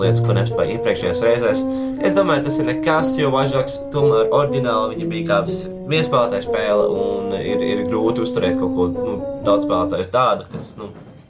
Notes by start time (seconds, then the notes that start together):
0.01 A#2
0.50 A#3
0.99 B3
1.48 C4
1.97 D4
2.46 D#4
2.98 C4
3.46 C#4
3.98 A3
4.47 B3
4.95 E3
5.45 F#3
5.95 B3
6.45 A#3
6.69 G#3
6.95 A#3
7.46 B3
8.44 C4
8.94 B3
9.17 C#4
9.43 D4